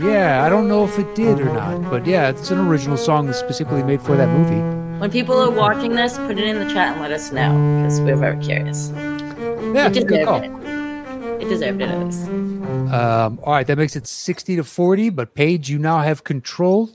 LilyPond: \new Staff \with { instrumentName = "double bass" } { \time 4/4 \tempo 4 = 147 cis'8 c'8 ais4 gis4 cis8 dis8 | f8 fis8 gis4 cis'4 ais4 | b4 b,4 e2~ | e4 a8 b8 cis'8 b8 cis'8 a8 |
d'2 d2~ | d2 d'4 ais8 a8 | g4 c'4 d'4 c'8 ais8 | a8 g8 f4 g4 c4 | }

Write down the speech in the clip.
Yeah, I don't know if it did or not, but yeah, it's an original song specifically made for that movie. When people are watching this, put it in the chat and let us know because we're very curious. Yeah, it good deserved call. it. It deserved it at least. Um, all right, that makes it 60 to 40, but Paige, you now have control.